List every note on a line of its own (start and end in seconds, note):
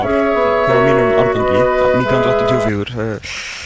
0.00 0.34 C#4
0.00 0.68 G#4
0.00 1.35 C#5
0.00 1.33 E5
0.34 0.67 B3
0.67 1.34 A#3
0.67 2.03 F#4
1.33 2.03 B3
1.33 2.69 B4
1.33 2.00 D#5
2.03 2.69 G#3
2.03 2.69 G#4
2.03 2.69 E5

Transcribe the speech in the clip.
fertugsár Hjá mínum árgangi 1984 uh,